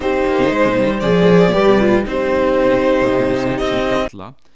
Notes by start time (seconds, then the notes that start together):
0.00 C4 D#4 G4 C5
0.25 A#3
0.50 G#3 C5
0.77 G3
0.99 F3 G#4 D5
1.52 G3 G4 B4
1.79 F4
2.05 C4 D#4 G4 C5
3.08 C3
3.57 C4 D#5